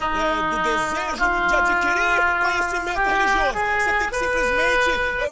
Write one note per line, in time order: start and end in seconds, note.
0.00 1.17 D#4
1.18 2.94 F4
2.94 3.53 G4
3.53 4.12 G#4
4.12 5.27 B4